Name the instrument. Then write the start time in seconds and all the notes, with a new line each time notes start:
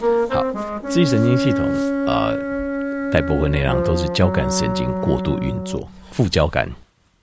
bassoon
0.00 A#3
0.29 C4
0.53 G#3
0.82 C#4
3.66 F3
4.21 F#3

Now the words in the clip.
好，自律神经系统啊。大部分内容都是交感神经过度运作，副交感